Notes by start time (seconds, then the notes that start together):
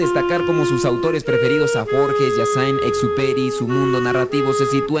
0.00 F4
1.24 A#4
1.85 G#4
3.66 F#4
4.28 G#4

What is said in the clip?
destacar como sus autores preferidos a Forges, Yassain, Exuperi, su mundo narrativo se sitúa